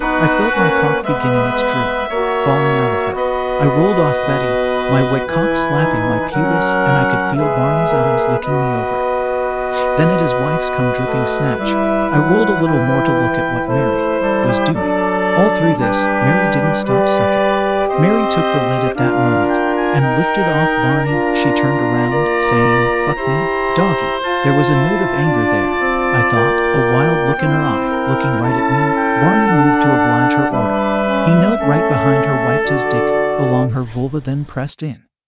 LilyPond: <<
  \new Staff \with { instrumentName = "clarinet" } { \time 4/4 \tempo 4 = 57 b'4 e''2 dis''4~ | dis''4 gis''4 fis''4 e''4 | dis''2. e''8 fis''8 | g''4 c''4 d''4 b'4 |
d''4 dis''4 f''8 g''16 gis''16 g''4 | ais''2. a''4~ | a''4 g''2 a''8 g''8 | fis''4 e''2 d''4 | }
  \new Staff \with { instrumentName = "oboe" } { \time 4/4 fis'4 b'4 cis''4 b'4~ | b'2 ais'4 b'4~ | b'1~ | b'4. a'16 g'16 a'4 g'4 |
b'4 c''4 ais'2~ | ais'4 d''4 c''2 | d''2 c''8 ais'8 a'4~ | a'4 b'4 a'2 | }
  \new Staff \with { instrumentName = "saxophone" } { \time 4/4 dis'8 cis'8 b4 fis'2~ | fis'4 e'8 dis'8 cis'4 gis'4 | fis'2. e'4~ | e'2 d'2 |
g'2 f'4 dis'4 | f'2 g'4 f'4~ | f'2 e'2 | d'4. cis'16 b16 cis'4 fis'4 | }
  \new Staff \with { instrumentName = "bassoon" } { \time 4/4 b8 ais8 gis4 ais4 b4 | b,4 e4 fis4 gis8 ais8 | b2~ b8 a8 g8 fis8 | e4 a8 g8 fis4 g4~ |
g4 c'4 d'4 dis'4 | d'4 ais4 e'4 f'8 e'8 | d'8 c'8 ais4 c'4 cis'4 | d'4 g4 a4 d4 | }
>>